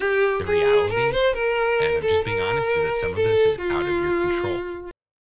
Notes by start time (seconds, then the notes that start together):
0.00 G4
0.46 G#4
0.90 A#4
1.12 C5
1.34 A#4
2.02 A4
2.24 A#4
3.15 A4
3.58 F4